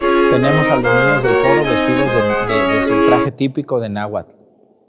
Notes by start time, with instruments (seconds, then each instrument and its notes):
0.00 bassoon C#4, viola F4, violin G#4, trumpet C#5
0.41 bassoon C4, viola D#4, trumpet D#5
0.64 violin A#4
0.83 bassoon A#3, viola G#4, violin C5, trumpet F5
1.05 bassoon G#3
1.22 bassoon A#3, viola F#4, violin C#5, trumpet F#5
1.43 viola F4, trumpet A#5
1.60 bassoon C4, viola D#4, violin D#5, trumpet G#5
1.96 violin C#5
2.05 bassoon G#3, viola G#4, violin C5
2.28 trumpet F#5
2.48 bassoon C#4, violin C#5, trumpet E5
2.67 trumpet D#5
2.78 viola F#4
2.85 viola E4, violin G#4, trumpet C#5